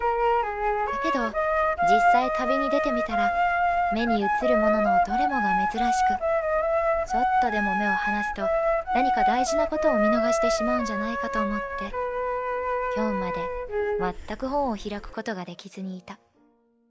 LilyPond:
\new Staff \with { instrumentName = "flute" } { \time 4/4 \tempo 4 = 136 ais'4 gis'4 cis''4 dis''4 | f''4 dis''2 f''4~ | f''4 gis''16 f''16 gis''8 dis''4 f''8 fis''8 | gis''4 fis''4 e''8 dis''8 e''4 |
fis''4 gis''2 e''4 | fis''4. e''8 dis''4 e''4 | dis''8 cis''2~ cis''8 b'4~ | b'2. gis'4 | }